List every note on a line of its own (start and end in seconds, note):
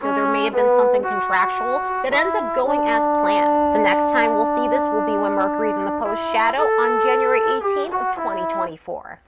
0.01 0.52 C#4
0.52 1.03 B3
1.03 2.08 F#4
2.12 2.65 E4
2.65 6.05 D4
6.05 6.57 E4
6.57 7.61 A4
7.61 7.87 G4
7.91 8.17 F#4
8.17 8.70 E4